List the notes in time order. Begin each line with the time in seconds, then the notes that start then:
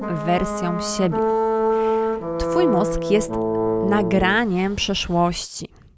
0.00 G#3
1.10 A3
2.19 E3
3.26 A2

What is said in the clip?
wersją siebie. Twój mózg jest nagraniem przeszłości.